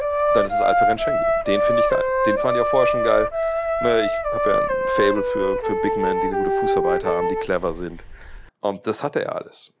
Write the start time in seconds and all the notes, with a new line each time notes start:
0.00 D5
0.49 F5
0.97 E5
1.44 D5
1.90 C5
2.36 D5
3.31 E5
4.24 D5
4.68 C5
5.14 B4
5.62 A4
6.31 G4
7.02 A4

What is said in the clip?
dann ist es Alperen Schengen. Den finde ich geil. Den fand ich auch vorher schon geil. Ne, ich habe ja ein Fable für, für Big Men, die eine gute Fußarbeit haben, die clever sind. Und das hatte er alles.